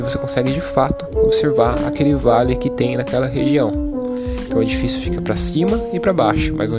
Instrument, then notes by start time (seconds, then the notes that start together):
tuba
0.00 C#4
1.13 A3
1.70 D4
1.94 C#4
2.27 B3
2.81 C#4
3.36 D4
3.92 B3
4.49 C4
5.05 F3
5.59 A#3
6.17 D#3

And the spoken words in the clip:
você consegue de fato observar aquele vale que tem naquela região. Então o edifício fica para cima e para baixo, mas o